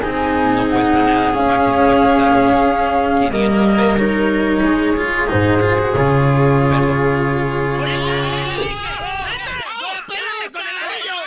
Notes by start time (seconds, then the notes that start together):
0.00 C4 D#4 G#4 G#5
0.69 F#5
1.33 C#4 F5
3.29 G3 A#3 A#4 D#5
3.97 D#4 C#5
4.62 G#3 G#4
4.96 F4
5.27 G#2 D#4 C5
5.61 F4
5.78 F#4
5.94 C#3 F4 C#5